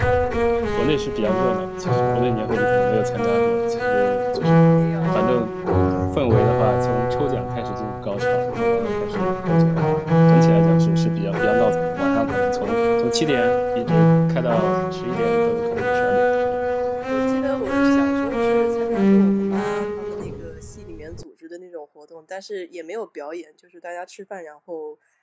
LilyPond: \new Staff \with { instrumentName = "double bass" } { \time 4/4 \tempo 4 = 95 b8 ais8 gis4 fis4 b,4 | b4 ais4 b4 e4 | fis4 fis,4 b,2~ | b,4 b8 ais8 gis8 fis8 e8 dis8 |
e2 b4 cis'8 b8 | ais4 b4 e4 fis4 | ais4 b2 c'4 | cis'4 ais4 g4 gis4 | }